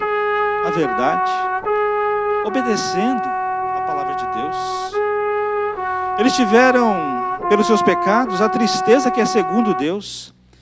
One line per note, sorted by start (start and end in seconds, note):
0.00 0.80 G#4
0.81 1.63 F#4
1.65 2.47 G#4
2.48 4.92 F#4
4.92 5.74 G#4
5.76 7.40 F#4
7.42 8.24 F4
8.25 9.85 F#4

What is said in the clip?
a verdade, obedecendo a palavra de Deus. Eles tiveram, pelos seus pecados, a tristeza que é segundo Deus,